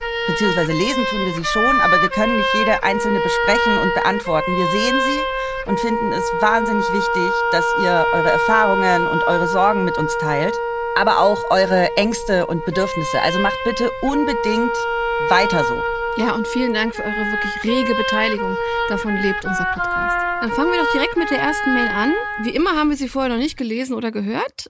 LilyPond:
\new Staff \with { instrumentName = "oboe" } { \time 4/4 \tempo 4 = 85 ais'4 c''4 d''4 c''4 | ais'2 c''2 | ais'1~ | ais'1~ |
ais'2 c''2 | ais'1 | gis'4 c''4 ais'4 gis'8 fis'8 | f'4 ais'4 gis'2 | }